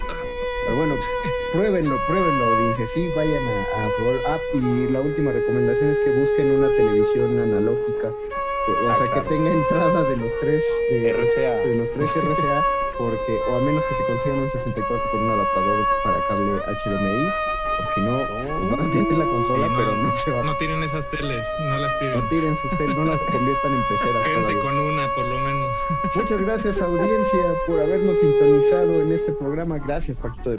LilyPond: \new Staff \with { instrumentName = "viola" } { \time 4/4 \tempo 4 = 65 b'2 cis''4 b'4~ | b'4 gis'2.~ | gis'4 cis''4 c''4 ais'4~ | ais'4 cis''4 c''2 |
cis''2 dis''2 | cis''2. dis''4 | cis''1~ | cis''4 c''4 gis'2 | }